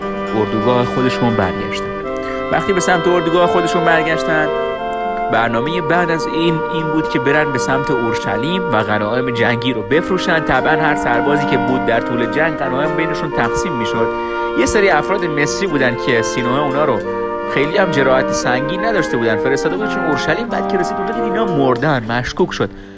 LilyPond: <<
  \new Staff \with { instrumentName = "flute" } { \time 4/4 \tempo 4 = 88 d''2. e''4~ | e''4 f''4 e''4 f''4 | d''1~ | d''2~ d''8 dis''4 f''8~ |
f''4. dis''2 d''8~ | d''2. c''4~ | c''4 d''4 dis''8 d''8 c''4 | ais'4 gis'4 g'4 f'4 | }
  \new Staff \with { instrumentName = "oboe" } { \time 4/4 b'2. c''4~ | c''1 | ais'1~ | ais'2. a'8 ais'8~ |
ais'2~ ais'8 a'4 ais'8~ | ais'2. c''4~ | c''4 ais'2~ ais'8 gis'8~ | gis'8 g'8 f'4 dis'2 | }
  \new Staff \with { instrumentName = "clarinet" } { \time 4/4 g'1~ | g'4 a'4 g'4 f'4~ | f'1~ | f'2~ f'8 dis'4 d'8~ |
d'4. dis'4 f'4.~ | f'1~ | f'2 dis'2~ | dis'8. cis'16 c'8 ais16 gis16 ais2 | }
  \new Staff \with { instrumentName = "bassoon" } { \time 4/4 g2. c'4 | b4 a8 ais8 c'8 ais8 a4 | ais1~ | ais2~ ais8 c'4 ais8 |
gis8 g4 c'4 f4 ais8~ | ais2. a4~ | a4 ais8 gis8 g4 gis4 | dis4 f4 g8 gis8 ais4 | }
>>